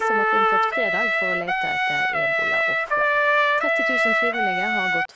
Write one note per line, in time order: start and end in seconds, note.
0.00 0.71 A4
0.71 1.44 E5
1.47 2.13 F#5
2.13 2.86 E5
2.90 3.60 D5
3.60 4.32 E5
4.33 5.05 F#5